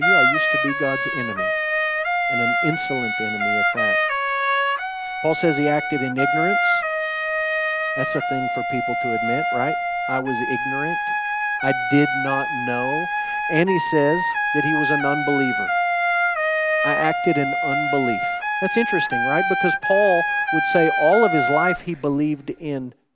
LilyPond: \new Staff \with { instrumentName = "trumpet" } { \time 4/4 \tempo 4 = 88 f''8 dis''8 cis''4 dis''4 f''4 | fis''4 f''8 dis''8 cis''4 fis''4~ | fis''4 f''4 dis''2 | f''2. gis''4~ |
gis''4 fis''4 gis''2 | ais''4 gis''4 fis''4 f''4 | dis''4 f''2 gis''4 | g''4 gis''4 g''4 f''4 | }